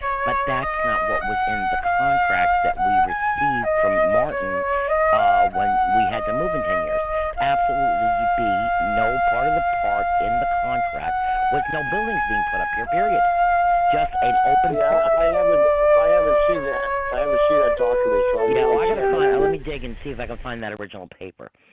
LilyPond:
\new Staff \with { instrumentName = "flute" } { \time 4/4 \tempo 4 = 98 cis''4 dis''4 fis''4 f''4~ | f''8 fis''8 gis''4 dis''4 cis''4 | dis''8 f''8 fis''4 dis''2 | f''1~ |
f''2 fis''4 gis''4~ | gis''4 f''2 fis''4 | e''4 d''2 cis''4 | d''4 b'4 a'4 g'4 | }